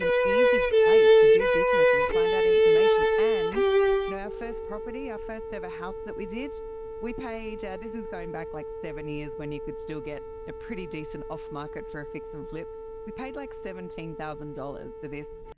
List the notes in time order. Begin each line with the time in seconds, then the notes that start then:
0.00 B4
0.71 A4
1.39 B4
2.11 A4
3.54 G4
4.24 A4